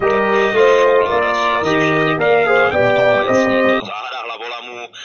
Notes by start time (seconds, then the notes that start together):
0.00 G3 G4 A#4 D#5
0.52 A3 F4 C5
1.06 A#3 A#4 D5
1.62 D#3 G4 D#5
2.17 A#3 A#4 D5 F5
2.46 G#4 C5
2.70 B3 G4 D5 G5
3.25 C4 C5 D#5